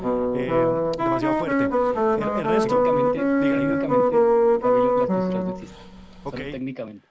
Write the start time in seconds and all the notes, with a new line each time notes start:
0.00 B2
0.47 E3
0.98 E4
1.21 D#4
1.45 C#4
1.70 B3
1.94 A3
2.18 G#3
2.43 A3
2.67 B3
3.15 C#4
3.88 B3
4.11 A#3
4.60 B3
5.07 F#3